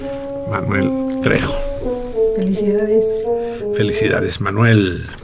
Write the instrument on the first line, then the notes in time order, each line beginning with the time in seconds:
tuba
0.00 C#4
0.71 C4
1.45 C#4
1.83 B3
2.12 A3
2.54 G#3
2.89 A3
3.23 A#3
3.59 G#3
3.94 A3